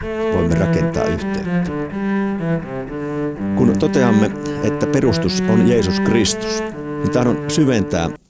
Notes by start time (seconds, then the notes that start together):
0.01 A3
0.49 E3
0.94 A3
1.20 G3
1.44 F3
1.66 D3
1.91 G3
2.39 E3
2.63 C3
2.88 D3
3.38 G2
3.82 G3
4.31 D3
5.04 E3
5.27 F#3
5.77 G3
6.26 A3
6.72 D3